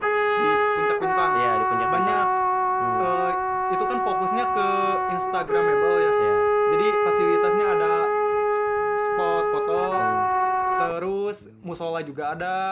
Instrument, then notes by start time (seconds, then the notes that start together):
trombone
0.02 G#4
1.01 F#4
5.47 G#4
9.90 F#4